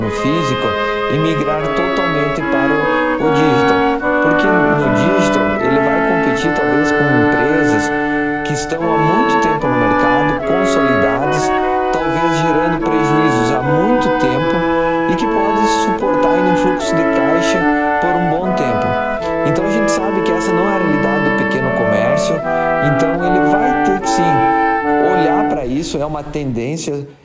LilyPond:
<<
  \new Staff \with { instrumentName = "flute" } { \time 4/4 \tempo 4 = 75 dis''2 e''4 cis''4 | fis''4 d''4 e''2 | fis''2. a''4 | gis''4 e''4 fis''4 gis''4 |
fis''2 gis''4 a''4 | gis''4 e''4 fis''4 e''4~ | e''8 d''8 cis''2 d''4 | e''4 fis''4 g''4 fis''4 | }
  \new Staff \with { instrumentName = "oboe" } { \time 4/4 c''2 cis''4 gis'4 | cis''4 fis'4 b'4 a'4~ | a'2. cis''4 | d''4 cis''4 b'16 cis''16 b'4. |
cis''4 b'2 cis''4 | b'4 a'2 b'4 | a'8 gis'8 a'2. | g'4 fis'8 g'8 a'2 | }
  \new Staff \with { instrumentName = "clarinet" } { \time 4/4 gis'2. e'8 dis'8 | cis'4 d'2 cis'4 | d'2. e'4 | d'4 gis'4 fis'4 e'8 dis'8 |
e'4 dis'4 e'2 | d'4 e'4 d'4 b4 | e'2. a4 | b8 cis'8 d'4 e'4 d'4 | }
  \new Staff \with { instrumentName = "bassoon" } { \time 4/4 gis2 cis4 cis'8 b8 | ais4 b8 a8 g4 a4 | d2. a4 | b4 cis'4 dis'4 e'4 |
a4 b4 e4 a4 | b4 cis'4 d'4 gis4 | e4 a4 g4 fis4 | e4 d4 cis4 d4 | }
>>